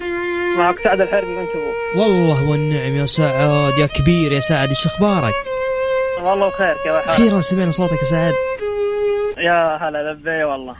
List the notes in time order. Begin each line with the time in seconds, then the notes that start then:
0.00 F4
0.77 A#4
3.15 C5
3.49 C#5
3.89 D#5
5.06 C#5
5.44 C5
6.25 C#5
7.80 C5
8.59 G#4